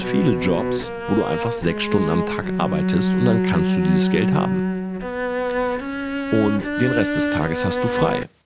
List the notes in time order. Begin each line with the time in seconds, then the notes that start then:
0.00 B2
0.81 A#3
1.64 G#3
2.42 F#3
5.00 B3
5.79 C#4
6.63 D4
7.41 B3